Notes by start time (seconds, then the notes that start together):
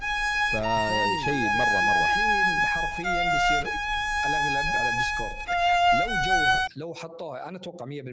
0.00 G#5
0.63 A#5
1.22 G#5
3.03 F5
3.64 G#5
5.47 F5
6.07 F#5